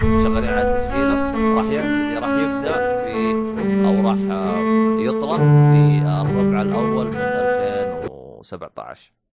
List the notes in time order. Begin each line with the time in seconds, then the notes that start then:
0.01 A3
0.46 B3
0.90 C#4
1.34 A3
1.80 D4
2.21 C#4
2.70 B3
3.13 A3
3.59 G3
4.47 A3
5.36 D3
6.27 G3
6.72 A3
7.14 B3